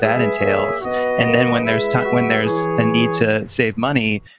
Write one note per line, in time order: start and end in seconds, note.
0.00 0.41 G#3
0.00 0.80 G#4
0.00 0.39 B4
0.00 0.83 E5
0.39 0.82 A#3
0.39 0.79 C#5
0.80 1.24 B3
0.80 1.61 F#4
0.80 3.27 B4
0.80 1.64 D#5
1.26 1.65 A#3
1.63 2.45 G#3
1.63 2.04 E4
1.63 2.45 E5
2.04 2.43 F#4
2.43 3.26 E3
2.43 3.24 G#4
2.43 3.26 C#5